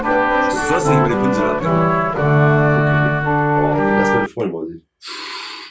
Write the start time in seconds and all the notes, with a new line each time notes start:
0.00 B3 D4 G4 B4
0.29 C4
0.54 D4 F#4
0.61 A4
0.82 D3 C4 E4
1.08 G3 B3 D4 B4
1.35 F#3 A3
1.59 E3 G3 E4 C#5
2.15 D3 A3 F#4 D5
3.21 D4 A4
3.72 G3 G4 A#4